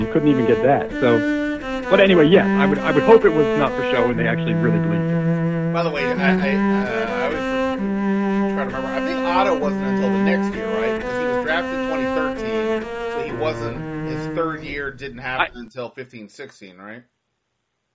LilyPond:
\new Staff \with { instrumentName = "cello" } { \time 4/4 \tempo 4 = 131 a2 d'4. c'8 | b8 a8 g4 c'4 a4 | b4 e2.~ | e4 b8 fis8 g4 a8 b8 |
c'4 g2 c'4~ | c'4 g2 a4 | b4 c'2 a4 | ais4 ais,4 dis2 | }